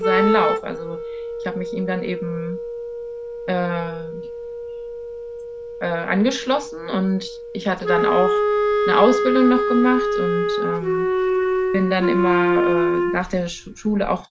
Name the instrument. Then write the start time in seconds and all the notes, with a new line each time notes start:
clarinet
0.00 A4
0.58 A#4
7.83 G#4
10.81 F#4
11.99 F4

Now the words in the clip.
seinen Lauf. Also ich habe mich ihm dann eben äh, äh, angeschlossen und ich hatte dann auch eine Ausbildung noch gemacht und ähm, bin dann immer äh, nach der Schule auch